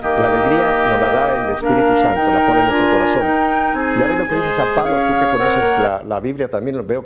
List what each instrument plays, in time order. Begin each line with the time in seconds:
0.00 bassoon D#3, clarinet A#3, oboe G4, flute D#5
1.60 bassoon A#3, clarinet D4, oboe A#4, flute F5
2.15 bassoon D#4, clarinet D#4, flute G5
2.68 bassoon D4, clarinet F4, flute G#5
3.20 bassoon D#4, clarinet D#4, flute G5
3.73 bassoon C4, oboe G#4, flute G#5
4.27 bassoon G#3, clarinet G#4, oboe C5
4.82 bassoon C#4, oboe C#5, flute F5
5.36 bassoon C4, clarinet A#4, flute F#5
5.60 bassoon A#3